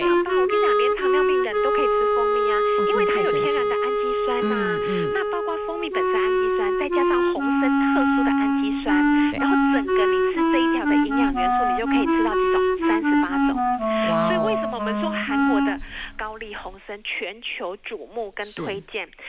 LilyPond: \new Staff \with { instrumentName = "clarinet" } { \time 4/4 \tempo 4 = 122 f'8 fis'8 gis'4 fis'4 gis'4~ | gis'1~ | gis'1 | fis'2 f'4 cis'4~ |
cis'2 d'4 cis'4 | fis'4 e'4 d'8 cis'8 b4 | cis'8 e'8 fis'4 e'8 d'8 cis'8 b8 | a2 gis4 cis'4 | }